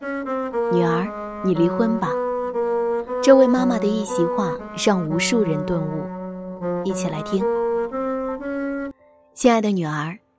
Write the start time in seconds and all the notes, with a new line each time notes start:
0.01 C#4
0.25 C4
0.52 A#3
1.02 G#3
1.53 F#3
2.02 B3
2.52 A#3
3.06 B3
3.56 F#3
4.06 B3
4.58 G#3
5.08 F#3
6.60 F3
6.88 F#3
7.12 G#3
7.38 A#3
7.90 C4
8.39 C#4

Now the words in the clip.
女儿，你离婚吧。这位妈妈的一席话让无数人顿悟。一起来听。亲爱的女儿，